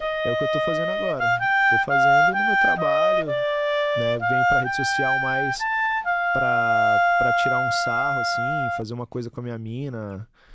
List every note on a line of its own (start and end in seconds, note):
0.00 1.16 D#5
1.18 1.39 F5
1.39 1.85 G5
1.88 2.33 F5
2.33 2.77 G5
2.77 3.23 D#5
3.26 4.19 D5
4.19 4.63 F5
4.63 5.56 G5
5.59 6.04 A5
6.04 8.82 F5